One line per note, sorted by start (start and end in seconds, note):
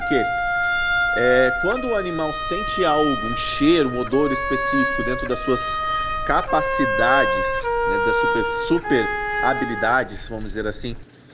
0.00 1.74 F5
1.74 4.10 D#5
4.11 5.29 C#5
5.30 6.47 D#5
6.47 7.63 C5
7.63 8.80 A#4
8.83 10.01 G#4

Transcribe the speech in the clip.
que é, quando o animal sente algo, um cheiro, um odor específico dentro das suas capacidades, né, das super, super habilidades, vamos dizer assim,